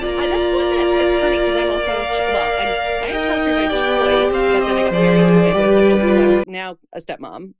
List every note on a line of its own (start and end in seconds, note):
0.00 3.10 A#3
0.00 1.84 F4
0.00 3.06 D5
0.00 1.86 A#5
1.86 3.69 A#4
1.86 3.07 F5
3.07 3.71 D#4
3.07 3.69 D#5
3.07 4.30 G5
3.69 4.30 B3
3.69 4.91 G4
3.69 4.30 D5
4.30 4.90 C4
4.30 5.55 C5
4.30 4.61 F5
4.61 4.91 D#5
4.90 5.51 F3
4.90 5.52 G#4
4.90 6.44 D5
5.52 6.44 G3
5.52 5.98 G4
5.52 6.44 B4
6.01 6.44 F4